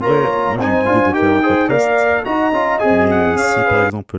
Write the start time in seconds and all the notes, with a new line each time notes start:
0.00 A#3 F4 C#5 A#5
0.57 C4 D#4 C5 G#5
0.85 D4 F4
1.12 D#4 G4 A#4 G5
1.42 G#4 C5
1.67 A#3 A#4 D5 F5
2.24 D#4 F#4 D#5 A#5
2.52 C#4 F4
2.78 C4 G#4 G#5
3.10 F#5
3.35 C#4 C#5 F5
3.64 B4